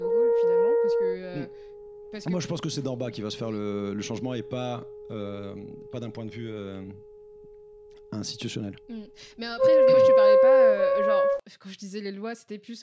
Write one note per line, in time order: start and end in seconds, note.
0.00 1.19 A#4
1.19 9.58 G#4
9.58 10.76 C5
10.76 11.36 C#5